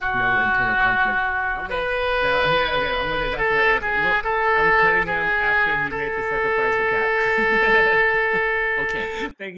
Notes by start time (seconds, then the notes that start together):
0.00 F#4
1.69 B4
3.37 A4
3.81 G#4
4.23 A4
5.06 G#4
5.90 A4